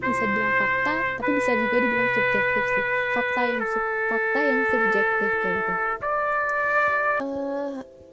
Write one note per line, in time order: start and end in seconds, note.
0.02 1.21 C5
1.21 3.59 B4
3.59 5.99 A4
6.01 7.20 D5